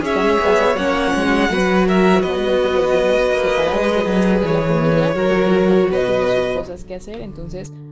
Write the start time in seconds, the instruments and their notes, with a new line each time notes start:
0.00 cello C#4, viola G#4, violin C#5 E5
0.40 cello B3
0.76 cello A#3, viola C#4, violin F#5
1.15 cello G#3
1.49 cello F#3, viola F#4, violin B4
1.87 violin A#4 E5
2.21 cello B3, violin B4 D#5
3.30 cello A#3
3.70 cello G#3, viola G#4
4.05 cello F#3
4.42 cello E3, violin C#5
5.14 cello F#3, viola F#4, violin A#4
5.89 cello B2, violin B4 D#5